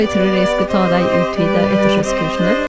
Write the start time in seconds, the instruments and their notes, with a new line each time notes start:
0.00 cello B3, viola G4, violin D5
0.68 cello C4, violin C5 D#5
1.36 cello G3, violin B4 D5
2.03 cello C4, violin C5 D#5
2.37 cello D4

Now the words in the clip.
Jeg tror jeg skal ta de utvida ettersøkskursene.